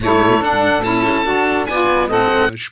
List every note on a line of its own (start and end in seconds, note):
0.01 0.40 A3
0.01 0.42 E4
0.01 1.68 A4
0.01 0.43 C#5
0.40 0.82 D4
0.40 0.83 D4
0.40 0.83 F#5
0.83 1.25 C#4
0.83 1.24 E4
0.83 1.66 A5
1.24 1.67 D4
1.24 1.66 F#4
1.66 2.10 B3
1.66 2.07 D5
1.66 2.08 G#5
1.72 2.09 F4
2.07 2.49 C4
2.07 2.49 A4
2.07 2.49 D#5
2.07 2.49 F#5